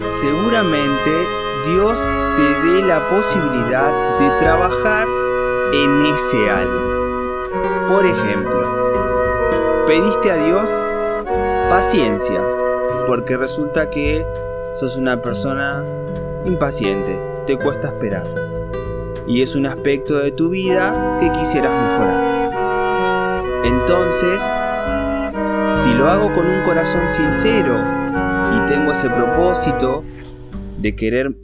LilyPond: <<
  \new Staff \with { instrumentName = "flute" } { \time 4/4 \tempo 4 = 64 dis''2 e''2 | fis''4 dis''2. | cis''4 dis''2 e''4 | fis''8. e''16 dis''4 e''2~ |
e''1~ | e''2 fis''2~ | fis''4 dis''4 e''4 dis''8 cis''8 | b'2 ais'4 b'4 | }
  \new Staff \with { instrumentName = "oboe" } { \time 4/4 c''2 cis''4 b'4 | cis''4 b'2. | ais'4 b'2. | cis''4 b'2.~ |
b'1~ | b'2. cis''8 b'8 | ais'4 b'2 ais'4 | gis'2 fis'2 | }
  \new Staff \with { instrumentName = "clarinet" } { \time 4/4 gis'1 | fis'1~ | fis'2. gis'4 | fis'2 gis'2~ |
gis'1~ | gis'2 dis'4 cis'4 | fis'2 b8 cis'8 dis'4~ | dis'4 cis'2 b4 | }
  \new Staff \with { instrumentName = "bassoon" } { \time 4/4 gis2 cis'4 gis4 | ais4 b2. | fis4 b4 ais4 gis4 | ais4 b4 e2~ |
e1~ | e2 b4 ais4 | gis8 fis8 b4 gis4 g4 | gis8 fis8 f4 fis4 dis4 | }
>>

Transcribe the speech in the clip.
seguramente Dios te dé la posibilidad de trabajar en ese algo. Por ejemplo, pediste a Dios paciencia, porque resulta que sos una persona impaciente, te cuesta esperar, y es un aspecto de tu vida que quisieras mejorar. Entonces, si lo hago con un corazón sincero y tengo ese propósito de querer